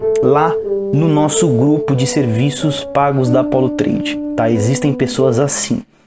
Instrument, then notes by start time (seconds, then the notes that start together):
tuba
0.00 A3
0.63 G3
1.29 A3
1.94 B3
2.59 C#4
3.24 D4
4.52 B3
5.16 A3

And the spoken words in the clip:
lá no nosso grupo de serviços pagos da Apollo Trade. Tá? Existem pessoas assim.